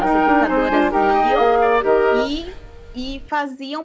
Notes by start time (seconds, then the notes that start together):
0.00 D#4 A#4 G5
0.26 D4
0.46 C4 C5 G#5
0.70 D4 F4
0.90 D#4 G4 A#4 G5
1.12 D#5
1.24 G#4
1.36 A#3 F5
1.61 D5
1.79 D#3 G4 A#4 D#5